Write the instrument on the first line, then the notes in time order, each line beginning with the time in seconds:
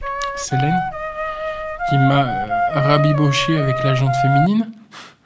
flute
0.01 C#5
0.48 F#5
0.91 D#5
1.78 F5
2.23 F#5
2.48 F5
2.69 D#5
3.13 C#5
3.56 D#5
4.05 F5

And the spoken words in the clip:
Célène, qui m'a rabiboché avec la jante féminine,